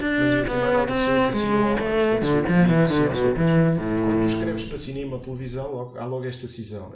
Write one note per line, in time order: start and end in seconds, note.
0.00 0.44 D4
0.47 0.88 B3
0.88 1.32 C4
1.32 1.77 G#3
1.78 2.21 A3
2.21 2.44 D3
2.48 2.68 F3
2.68 2.89 E3
2.89 3.11 D3
3.13 3.35 B2
3.36 3.78 E3
3.78 4.66 A2